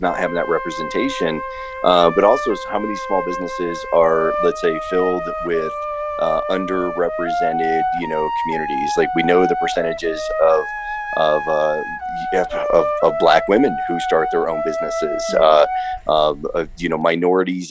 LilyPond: \new Staff \with { instrumentName = "flute" } { \time 4/4 \tempo 4 = 120 c''1 | d''4 c''2. | d''4 dis''2 d''4~ | d''2 dis''8 f''8 fis''4 |
ais''4 gis''4 fis''4. e''8 | dis''4 gis''2. | fis''4 d''4 e''4 fis''4~ | fis''4 e''2 fis''4 | }